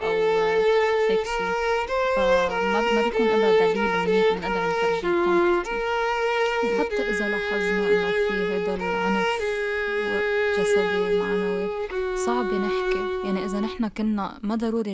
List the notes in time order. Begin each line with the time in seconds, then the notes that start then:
0.00 A4
1.24 A#4
1.87 C5
2.49 A#4
3.13 A4
3.75 A#4
4.06 A4
4.41 A#4
5.02 F4
5.64 A#4
6.89 G#4
8.79 A#4
9.39 G#4
11.90 F#4